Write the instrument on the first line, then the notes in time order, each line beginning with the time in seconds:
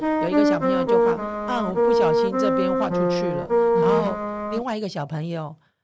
bassoon
0.00 D#4
0.30 D4
0.60 C4
0.86 A#3
1.16 G#3
1.74 A#3
2.31 C4
2.89 F3
3.48 A#3
4.03 G#3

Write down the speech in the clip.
有一个小朋友就画啊，我不小心这边画出去了。然后另外一个小朋友